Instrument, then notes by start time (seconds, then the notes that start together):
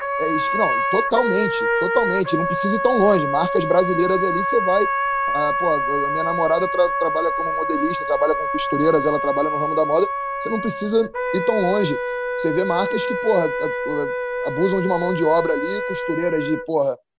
trumpet
0.00 C#5
1.13 A#4
2.25 C#5
11.14 B4